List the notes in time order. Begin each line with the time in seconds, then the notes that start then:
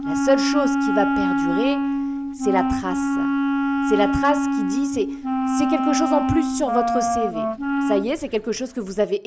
0.00 C#4
2.36 C4
2.82 C#4
5.22 C4
6.63 A#3
7.30 A3
7.57 C#4